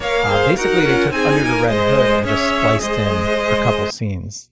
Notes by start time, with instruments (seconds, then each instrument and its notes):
0.00 cello A#3, viola A#4, violin C#5 F5
0.26 viola G#4, violin C5
0.55 cello D#4, viola F#4, violin A#4 F#5
0.85 cello C#4, viola F4
1.10 cello C4, viola D#4, violin G#4 G#5
1.42 cello A#3, violin A#4
1.67 cello G#3, viola G#4, violin C5 D#5
2.24 cello C#4, violin C#5 E5
2.80 cello G#3, violin C5 D#5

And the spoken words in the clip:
uh, basically they took Under the Red Hood and just spliced in a couple scenes.